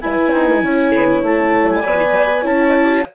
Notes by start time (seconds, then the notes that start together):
0.00 E4 B4 G#5
0.33 D#4
0.63 C#4 C#5
0.94 B3
1.22 A3 A5
1.70 G#5
1.83 B3 B4 D5
2.40 C#4 E4 C#5 A5